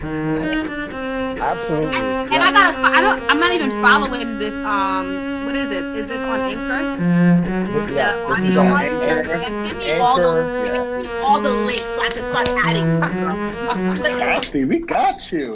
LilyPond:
\new Staff \with { instrumentName = "cello" } { \time 4/4 \tempo 4 = 133 dis4 dis'8 d'8 c'4 ais4 | c'4 cis'4 c'4 ais4 | gis4 cis'2.~ | cis'4. c'4 cis'4 f8~ |
f8 fis8 gis8 ais4 fis4 b8~ | b8 ais8 gis8 ais4 b4.~ | b8 ais8 gis4 ais4 b4 | e4 fis8 gis8 ais8 fis8 b4 | }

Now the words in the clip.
see that one. Absolutely. And yes. I gotta. fo- I don't. I'm not even following this. Um, what is it? Is this on Anchor? Th- yes, this is audio on one? Anchor. Yeah, send me all the Yeah. send me all the links so I can start adding you, bro. You slip. Kathy, we got you.